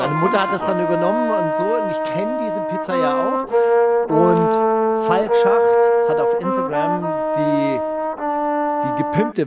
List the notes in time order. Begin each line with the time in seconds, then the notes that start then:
0.02 F4
0.59 D#4
2.88 C4
3.50 A#3
4.09 A3
5.26 A#3
6.41 C4
6.71 D4
7.01 D#4
8.17 D4